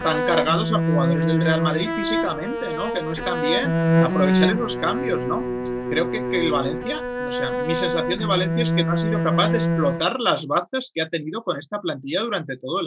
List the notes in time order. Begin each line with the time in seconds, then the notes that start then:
0.00 B3
0.47 E3
1.84 E4
2.25 A#3
3.19 B3
3.63 E3
4.08 F#3
4.55 B2
6.81 B3
8.18 E3